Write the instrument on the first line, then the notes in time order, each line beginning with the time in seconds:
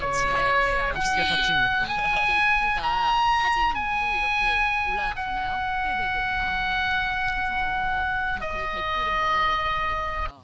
oboe
0.00 C#5
0.94 F#5
1.87 G#5
2.82 A#5
3.74 G#5
5.16 F#5
8.40 D#5